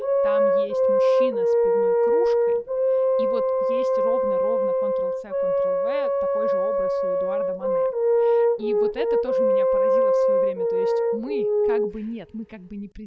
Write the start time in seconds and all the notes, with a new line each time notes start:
0.00 C#5
0.69 C5
1.32 A#4
2.67 C5
5.28 C#5
7.60 C5
7.92 A#4
8.59 G#4
8.95 A#4
9.25 C5
10.56 A#4
11.26 G#4